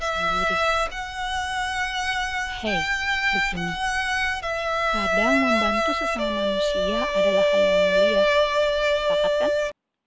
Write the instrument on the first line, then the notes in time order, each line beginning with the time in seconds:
violin
0.00 E5
0.91 F#5
2.65 G5
3.56 F#5
4.42 E5
6.18 D5